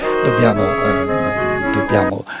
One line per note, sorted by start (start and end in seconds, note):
0.00 0.53 D#3
0.00 0.53 F#4
0.00 0.55 C5
0.00 0.51 D#5
0.51 0.80 C#3
0.51 1.33 G#4
0.51 1.06 C#5
0.51 1.04 E5
0.81 1.06 C#4
1.06 1.32 C4
1.06 2.10 G#4
1.06 1.58 D#5
1.35 1.59 G#3
1.35 1.61 F#4
1.59 1.85 C#4
1.59 1.85 E4
1.59 1.88 C#5
1.85 2.10 B3
1.85 2.10 D#4
1.85 2.10 D#5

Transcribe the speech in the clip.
dobbiamo, ehm, dobbiamo